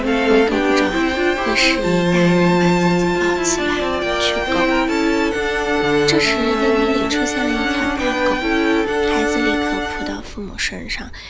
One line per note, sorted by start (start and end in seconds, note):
0.00 0.47 A3
0.00 0.44 C4
0.00 0.50 F5
0.06 0.50 A4
0.47 0.92 B3
0.47 0.91 D4
0.47 0.91 G4
0.47 1.82 G5
0.91 1.16 C4
0.91 1.14 E4
0.91 3.55 C5
1.15 1.37 D4
1.15 1.36 F4
1.36 1.58 E4
1.36 1.58 G4
1.58 1.80 C4
1.58 1.81 E4
1.81 3.14 F3
1.81 4.45 F4
1.81 4.00 A5
3.14 3.36 F4
3.36 3.58 E4
3.56 3.80 D4
3.56 4.44 D5
3.80 4.02 C4
4.00 4.46 A#3
4.00 4.88 G5
4.45 4.88 C4
4.45 5.33 E4
4.45 4.68 C5
4.69 4.87 A#4
4.87 5.32 C#4
4.87 7.96 A4
4.87 5.31 A5
5.31 6.22 D4
5.31 5.79 D4
5.31 6.19 F#5
5.81 6.23 D3
6.23 7.10 A3
6.23 7.11 C#4
6.23 7.11 E5
7.10 7.53 D4
7.10 8.41 D4
7.10 7.98 F#5
7.53 7.97 C#4
7.98 8.41 B3
7.98 8.42 B4
7.98 8.86 G5
8.41 8.85 C#4
8.41 8.85 E4
8.41 10.18 A4
8.87 10.19 D4
8.87 10.19 F#5